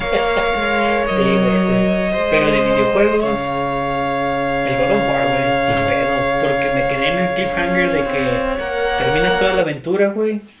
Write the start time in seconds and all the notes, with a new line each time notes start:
0.00 A#3 A#4 C#5 F5
0.55 G#3
1.06 F#3 D#5
2.12 G#3 G#4 C5
3.20 C#3 C#5 F5
7.51 C#4
8.05 C4
8.57 A#3 A#4 F#5